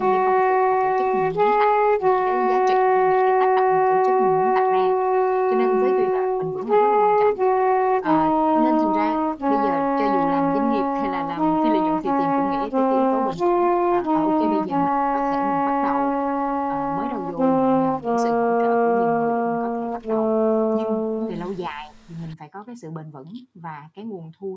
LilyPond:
\new Staff \with { instrumentName = "saxophone" } { \time 4/4 \tempo 4 = 90 fis'2 gis'4 fis'4~ | fis'1~ | fis'2 gis'4 fis'4 | dis'2 cis'2~ |
cis'4 dis'4 cis'4 c'4 | f'4 dis'4 cis'2~ | cis'2 c'4 ais4~ | ais2 a2 | }